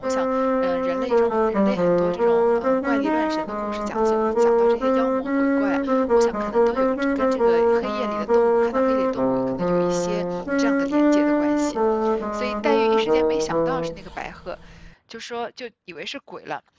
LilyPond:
\new Staff \with { instrumentName = "bassoon" } { \time 4/4 \tempo 4 = 138 c'2~ c'8 ais8 a8 g8 | f4 ais4 c'8 cis'8 dis'4 | gis4 a4 ais4 c'4 | cis'4. c'8 ais8 gis8 ais8 c'8 |
cis'8 c'8 ais4 gis4 ais4 | c'4 c4 f2 | cis'4 d'2 a4 | gis4 a4 dis4 e4 | }